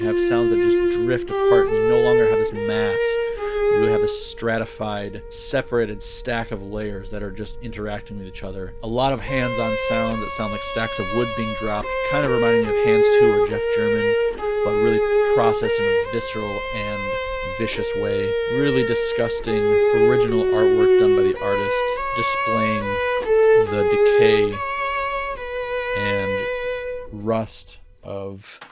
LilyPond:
\new Staff \with { instrumentName = "viola" } { \time 4/4 \tempo 4 = 71 f'4. g'8 a'4 ais'4 | gis'4 ais'2.~ | ais'2. c''4 | cis''2 c''8 ais'8 gis'4 |
ais'4 gis'4. ais'8 c''4~ | c''4 ais'2 gis'4 | fis'4~ fis'16 b'8. cis''4 b'8 a'8 | gis'4 cis''4 b'2 | }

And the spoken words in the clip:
have sounds that just drift apart and you no longer have this mass. You really have this stratified separated stack of layers that are just interacting with each other. A lot of hands-on sounds that sound like stacks of wood being dropped kind of reminding me of hands 2 or jeff german but really processed in a visceral and vicious way. Really disgusting original artwork done by the artist displaying the decay and rust of